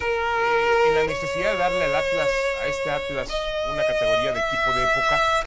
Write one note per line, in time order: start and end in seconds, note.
0.00 1.08 A#4
1.08 3.26 C#5
3.29 4.34 D#5
4.34 5.43 E5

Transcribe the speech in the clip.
eh, en la necesidad de darle al Atlas, a este Atlas, una categoría de equipo de época